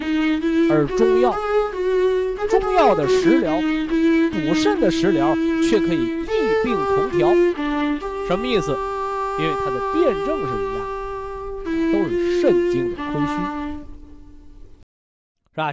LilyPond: \new Staff \with { instrumentName = "viola" } { \time 4/4 \tempo 4 = 139 dis'4 e'4 fis'4 gis'4 | fis'4. gis'16 a'16 gis'4 fis'8 e'8 | dis'4 e'4 dis'4 e'4~ | e'2~ e'8 a'4 g'8~ |
g'8 f'4 d'4 g'4.~ | g'1~ | g'2. e'4 | f'2 d'2 | }